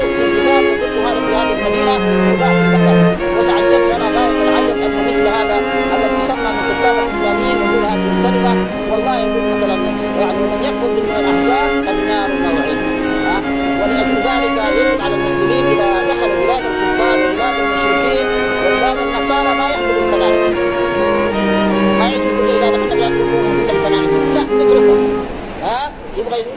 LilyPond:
<<
  \new Staff \with { instrumentName = "violin" } { \time 4/4 \tempo 4 = 76 cis''4 dis''2 f''8 dis''8 | cis''4 dis''4 f''2 | fis''4 f''4 dis''2~ | dis''2 f''4 gis''4~ |
gis''8 fis''8 f''4. fis''8 gis''4~ | gis''4 fis''4 f''4 fis''4 | f''4. dis''8 cis''4 dis''8 cis''8 | c''4 ais'2 gis'4 | }
  \new Staff \with { instrumentName = "violin" } { \time 4/4 gis'4. ais'8 c''2 | ais'4 gis'2. | ais'4 f'4 ais'4 gis'4~ | gis'1~ |
gis'2 cis''8 c''8 cis''4~ | cis''8 c''8 ais'8 c''8 cis''4 dis''4 | cis''4 c''4 ais'2 | gis'2 g'4 gis'4 | }
  \new Staff \with { instrumentName = "viola" } { \time 4/4 f'4 dis'4 gis'4 a'4 | f'4 dis'4 cis'2~ | cis'2. c'4~ | c'2 cis'4 dis'8 cis'8 |
dis'4 cis'8 c'8 cis'8 dis'8 f'4~ | f'4 fis'4 gis'2~ | gis'4 f'2 dis'4~ | dis'4 f'4 dis'8 cis'8 c'4 | }
  \new Staff \with { instrumentName = "cello" } { \time 4/4 cis'4 c'4 gis8 fis8 f4 | ais4 c'4 cis'4 c'4 | ais4 gis4 fis4 gis4~ | gis2 cis'4 c'4~ |
c'4 cis'2 cis4 | ais4 dis'4 cis'4 c'4 | cis'4 a4 ais8 gis8 g4 | gis4 cis4 dis4 gis4 | }
>>